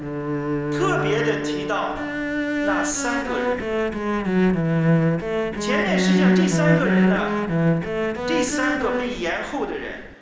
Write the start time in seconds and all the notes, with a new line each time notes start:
0.00 D3
1.96 D4
2.94 C#4
3.25 B3
3.60 A3
3.93 G#3
4.25 F#3
4.54 E3
5.20 A3
5.56 G#3
5.86 F#3
6.50 E3
6.82 F#3
7.17 G#3
7.48 E3
7.84 A3
8.15 B3
8.49 D4
8.80 B3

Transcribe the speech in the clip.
特别的提到那三个人。前面实际上这三个人呢，这三个被延后的人。